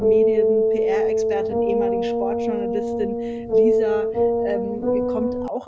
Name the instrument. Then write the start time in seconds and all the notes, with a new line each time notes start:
tuba
0.00 A3
1.50 A#3
3.49 A3
4.14 A#3
4.82 B3